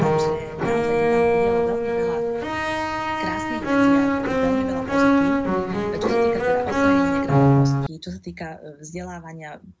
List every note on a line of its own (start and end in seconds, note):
0.00 0.61 D#3
0.64 2.42 A#3
2.42 3.63 D#4
3.64 4.24 C#4
4.26 4.87 C4
4.87 5.45 C#4
5.45 5.73 F#3
5.73 6.03 G#3
6.08 6.38 A#3
6.38 6.68 B3
6.69 7.29 C#4
7.29 7.87 C#3